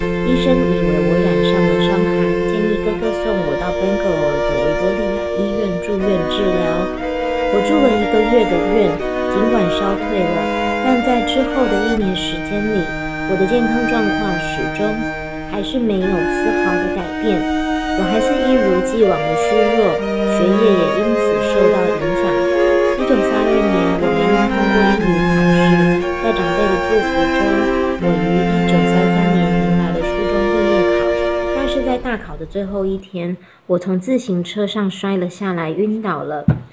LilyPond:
<<
  \new Staff \with { instrumentName = "violin" } { \time 4/4 \tempo 4 = 60 c''2. d''4~ | d''2 dis''4 f''4~ | f''4 dis''4 f''4. fis''8 | g''1 |
gis''4 fis''2 f''4 | dis''2 cis''4 dis''4 | f''8 g''8 gis''4 g''2 | f''2 d''2 | }
  \new Staff \with { instrumentName = "violin" } { \time 4/4 a'2. ais'4~ | ais'2 fis'4 b'4 | ais'8 gis'8 fis'4 b'4 ais'4~ | ais'1~ |
ais'2 c''4 d''4 | dis''8 cis''8 c''4 ais'8 gis'8 g'4 | gis'8 ais'8 c''4 cis''4 c''8 g'8 | a'2 ais'2 | }
  \new Staff \with { instrumentName = "viola" } { \time 4/4 f'1~ | f'2 dis'2 | d'4 dis'2 d'4 | dis'1 |
f'4 dis'2 ais'4~ | ais'4 gis'4 f'4 dis'8 cis'8 | c'4 f'2 e'4 | c'2 f'2 | }
  \new Staff \with { instrumentName = "cello" } { \time 4/4 f2. ais4~ | ais2 b4 ais8 gis8 | ais4 b8 ais8 gis4 ais4 | dis1 |
d'4 dis'4 c'4 ais4 | g4 gis4 ais4 c'8 ais8 | gis8 g8 f4 ais4 c'4 | f2 ais2 | }
>>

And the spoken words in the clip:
医生以为我染上了伤寒，建议哥哥送我到 Bangalore 的维多利亚医院住院治疗。我住了一个月的院，尽管烧退了，但在之后的一年时间里，我的健康状况始终还是没有丝毫的改变，我还是一如既往的虚弱。学业也因此受到影响。一九三二年，我没能通过英语考试。在长辈的祝福中，我于一九三三年迎来了初中毕业考。但是在大考的最后一天，我从自行车上摔了下来，晕倒了。